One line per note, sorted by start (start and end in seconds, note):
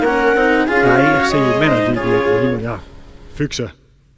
0.00 0.32 A#3
0.00 0.36 C#4
0.00 0.65 A#4
0.00 0.67 F#5
0.35 0.67 C4
0.35 0.68 D#4
0.66 1.32 C#4
0.66 0.83 F4
0.66 0.97 G#4
0.66 1.30 F5
0.83 0.98 F#4
0.97 1.14 F4
0.97 1.61 C#5
1.17 1.31 F#4
1.30 1.95 G#3
1.30 1.62 G#4
1.30 1.93 D#5
1.62 1.93 D#4
1.62 1.94 C5
1.94 2.58 C#3
1.94 2.58 F4
1.94 2.59 G#4
1.94 2.58 C#5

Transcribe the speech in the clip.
ja, ich sehe Männer, die, die denken noch immer, ja, Füchse.